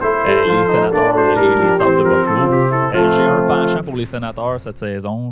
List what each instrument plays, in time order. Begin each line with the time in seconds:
0.00 tuba A3, trombone E4, horn A4, trumpet C5
0.26 tuba G3
0.45 tuba F3, trombone F4
0.68 trombone D#4
0.90 tuba A#3, trombone D4, trumpet D5
1.13 tuba A3, horn F#4, trumpet C5
1.36 tuba G3, horn G4, trumpet A#4
1.58 tuba F3
1.79 tuba E3, trombone C4, trumpet C5
2.04 tuba F3, trumpet A#4
2.26 horn F4, trumpet A4
2.47 tuba C3, trumpet G4
2.69 horn E4, trumpet A4
2.93 tuba F3, trombone A3, horn C4, trumpet F4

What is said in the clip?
Euh, les sénateurs et les Sabres de Buffalo. Euh, J'ai un penchant pour les sénateurs cette saison.